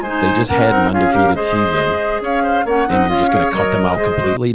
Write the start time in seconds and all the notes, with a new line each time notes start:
0.00 G#3 D#4 C5 G#5
0.46 A#3 C#4 A#4 F#5
0.69 C4 D#4
0.91 C#4 F4 G#4 F5
1.11 G4 A#4
1.34 G#3 G#4 C5 D#5
2.20 C#4 C#5 F5
2.43 C5
2.64 A#3 C#4 C#5 F#5
2.87 C4 D#4 D#5
3.08 C#4 F4 F5
3.27 G#4 C#5
3.52 F#3 A#4 D#5
3.86 A#4
3.95 G#3 G#4 C5
4.19 F#4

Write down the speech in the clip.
They just had an undefeated season, and you're just going to cut them out completely.